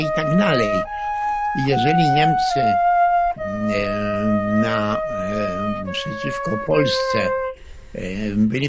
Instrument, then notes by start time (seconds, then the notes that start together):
flute
0.00 D#5
0.84 G#5
1.69 F#5
2.50 F5
3.36 D#5
5.85 C#5
6.72 C5